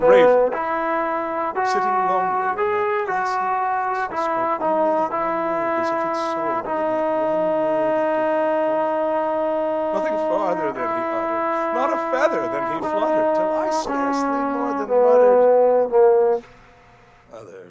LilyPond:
\new Staff \with { instrumentName = "trombone" } { \time 4/4 \tempo 4 = 117 b4 e'2 fis'4~ | fis'4 gis'4 fis'2 | e'4 dis'4 e'2~ | e'4 dis'2.~ |
dis'1~ | dis'4 e'2.~ | e'4 dis'2 cis'4~ | cis'4 b2 ais4 | }